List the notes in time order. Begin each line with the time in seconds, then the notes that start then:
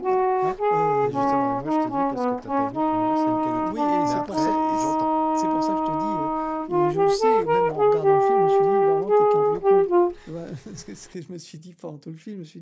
0.00 F#4
0.58 G#4
1.09 C#4
1.63 D#4
1.88 C#4
2.13 B3
2.44 C#4
2.71 D#4
3.73 D4
4.29 D#4
6.68 F4
6.93 G4
7.17 A4
7.45 A#4
7.75 G#4
7.99 G4
9.05 G#4
9.60 G4
9.86 F4